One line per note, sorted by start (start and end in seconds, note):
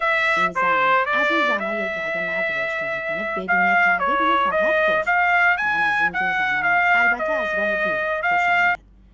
0.00 0.52 E5
0.55 1.05 C5
1.05 1.58 D5
1.59 3.45 E5
3.47 3.99 F5
3.99 4.51 C#5
4.51 5.04 D#5
5.05 5.57 F5
5.57 6.10 G#5
6.13 6.62 F#5
6.62 7.15 F5
7.18 8.22 D#5
8.22 8.75 F5